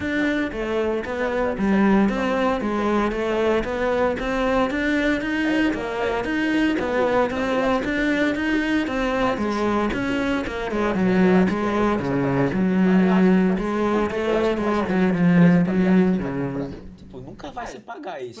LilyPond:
\new Staff \with { instrumentName = "cello" } { \time 4/4 \tempo 4 = 115 d'4 a4 b4 g4 | c'4 gis4 a4 b4 | c'4 d'4 dis'4 ais4 | dis'4 b4 c'4 d'4 |
dis'4 c'4 gis4 cis'4 | ais8 gis8 fis4 gis4 cis4 | fis2 gis4 a4 | gis8 fis8 f4 fis4 cis4 | }